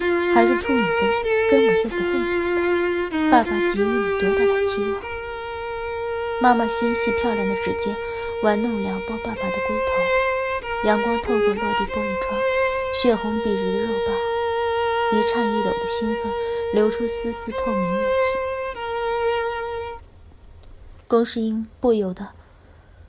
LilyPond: \new Staff \with { instrumentName = "violin" } { \time 4/4 \tempo 4 = 96 f'4 ais'4 a'4 f'4~ | f'4 dis'8 f'8 g'2 | ais'1~ | ais'2. c''4~ |
c''4 ais'4 gis'8 ais'8 c''4~ | c''4 ais'2.~ | ais'1 | c''2 ais'2 | }